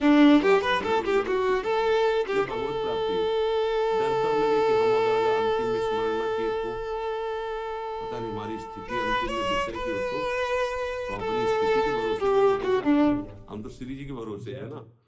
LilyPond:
\new Staff \with { instrumentName = "violin" } { \time 4/4 \tempo 4 = 145 d'4 g'8 b'8 a'8 g'8 fis'4 | a'4. g'8 a'2~ | a'1~ | a'1~ |
a'1~ | a'4. b'4 cis''4 b'8~ | b'2. a'4~ | a'4. g'4 fis'8 d'4 | }